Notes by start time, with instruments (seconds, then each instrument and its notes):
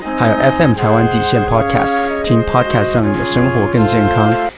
0.00 bassoon C4, clarinet D#4, oboe D#5, flute G#5
0.75 bassoon G#3, clarinet G#4, oboe C5, flute F#5
1.50 bassoon C#4, oboe C#5, flute F5
2.08 flute D#5
2.26 bassoon G#3, oboe C5
2.62 clarinet F#4
3.00 bassoon C#3, clarinet F4, oboe G#4, flute C#5
3.75 bassoon A3, oboe C5, flute F5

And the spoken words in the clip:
还有 FM 台湾底线 Podcast，听 Podcast 让你的生活更健康。